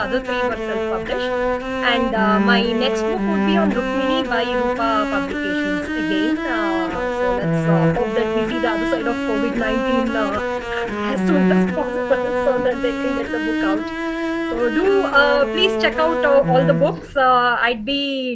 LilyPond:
\new Staff \with { instrumentName = "cello" } { \time 4/4 \tempo 4 = 113 c'8 b8 a4 b4 c'4 | g4 a4 g4 c'4 | b4 cis'4 d'4 dis'4 | e'4 b4 e4 a4 |
e'4 cis'4 c'4 cis'8 b8 | ais8 gis8 fis4 b2 | cis'4 dis'4 e'4. dis'8 | cis'8 b8 a4 b4 e4 | }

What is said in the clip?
other three were self-published. And my next book would be on Rukmini by Rupa Publications again. so let's hope that we see the other side of COVID-19 as soon as possible so that they can get the book out. So do uh, please check out uh, all the books. Uh, I'd be